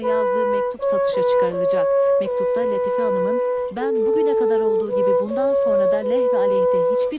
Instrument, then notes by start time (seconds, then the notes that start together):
horn
0.01 B4
0.79 C#5
1.12 B4
1.50 C#5
2.24 B4
3.77 A4
4.88 B4
5.27 C#5
6.00 B4